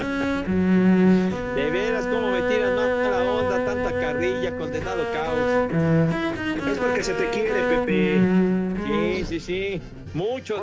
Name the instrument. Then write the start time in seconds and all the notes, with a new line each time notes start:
cello
0.00 C#4
0.46 F#3
1.30 B3
4.83 A#3
5.25 B3
5.72 E3
6.11 E4
6.36 D#4
6.59 C#4
6.77 B3
7.02 A#3
7.49 B3
7.87 F#3
8.77 G#3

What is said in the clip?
De veras, cómo me tiran mala onda, tanta carrilla, condenado caos. Es porque se te quiere, Pepe. Sí, sí, sí. Mucho